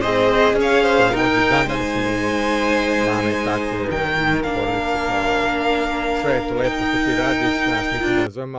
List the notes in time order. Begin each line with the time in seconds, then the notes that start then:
0.00 C4 G#4 C5 D#5
0.53 C#4
0.60 C#5 F5
0.83 C5
1.10 D#4 A#4 G5
1.64 G#3 C5 G#5
3.86 D#3 A#4 G5
4.42 A#3 D4 F5
6.61 D#4 G5
7.99 D4 F4